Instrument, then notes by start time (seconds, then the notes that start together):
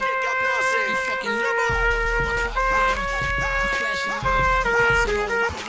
trumpet
0.00 C5
1.25 A#4
2.55 C5
2.95 C#5
4.24 C5
4.64 A#4
5.07 G#4
5.28 A#4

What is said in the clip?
Kick Hypnosis. You fucking Come on. my top down. Flashing on them. I'm passing all them.